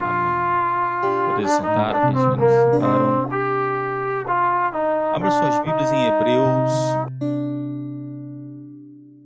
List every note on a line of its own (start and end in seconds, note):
0.00 1.42 F4
1.43 1.63 D4
1.63 1.86 D#4
1.92 2.13 D4
2.13 2.37 C4
2.38 2.80 A#3
2.80 3.28 C4
3.31 4.25 G4
4.27 4.72 F4
4.72 5.19 D#4
5.20 5.66 D4
5.66 7.07 D#4